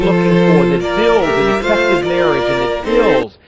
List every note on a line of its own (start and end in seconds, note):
0.00 0.79 F3
0.00 1.19 F4
0.00 0.80 A4
0.00 0.80 C5
0.79 1.20 A#3
0.79 1.61 A#4
0.79 1.21 D5
1.21 1.40 A3
1.21 1.60 G4
1.21 1.61 E5
1.40 1.60 G3
1.60 2.02 A3
1.60 2.82 F4
1.60 2.01 C5
1.60 2.02 F5
2.02 2.84 A#3
2.02 2.85 A#4
2.02 2.83 D5
2.83 3.23 C4
2.83 3.23 D#4
2.83 3.23 A4
2.83 3.23 C5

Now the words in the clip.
looking for that builds an effective marriage and that builds